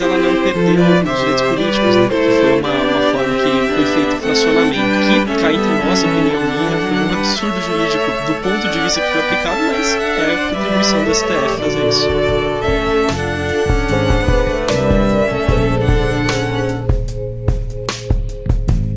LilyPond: <<
  \new Staff \with { instrumentName = "violin" } { \time 4/4 \tempo 4 = 114 c''4. d''8 e''4 d''4 | c''4 d''4 e''2 | fis''4 g''4 e''2 | fis''2 e''2 |
fis''4 g''4 a''8 g''8 fis''4 | e''2 d''2 | e''4 fis''2. | e''2 fis''2 | }
  \new Staff \with { instrumentName = "violin" } { \time 4/4 g'4 a'8 b'8 c''4 b'4 | a'4 g'2. | a'4 b'4 a'2~ | a'4. b'8 cis''2 |
d''2 e''4. d''8~ | d''4 cis''4 a'2~ | a'2. b'4~ | b'4 a'2. | }
  \new Staff \with { instrumentName = "viola" } { \time 4/4 e'4 f'4 g'4. f'8 | e'4 d'4 c'4 d'4 | c'4 d'4 cis'8 b8 cis'4 | d'2 a'2~ |
a'4 b'4 a'4. b'16 c''16 | b'4 a'8 g'8 fis'2 | cis'4 d'2.~ | d'4 cis'4 d'4 cis'4 | }
  \new Staff \with { instrumentName = "cello" } { \time 4/4 c'4 f4 c4 g4 | a4 b4 c'4 b4 | a4 g4 a8 g8 fis8 e8 | d8 e8 fis8 g8 a2 |
d'8 cis'8 b4 cis'4 d'4 | g4 a4 d2 | a4 d'4 cis'4 b8 a8 | g4 a4 d2 | }
>>